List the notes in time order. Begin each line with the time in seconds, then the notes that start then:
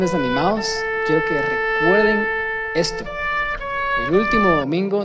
0.00 B4
0.56 A4
3.05 D5
3.59 C#5
4.11 D5